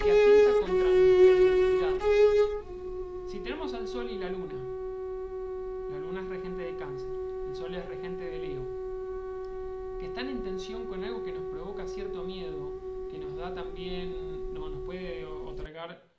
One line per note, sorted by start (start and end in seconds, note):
0.00 0.63 G#4
0.67 1.97 F#4
2.00 2.61 G#4
2.61 15.65 F#4